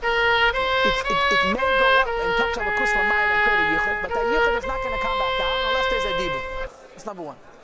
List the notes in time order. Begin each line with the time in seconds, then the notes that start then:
0.02 A#4
0.53 C5
1.03 C#5
1.57 C5
2.05 A#4
2.58 G#4
4.09 A#4
4.62 C5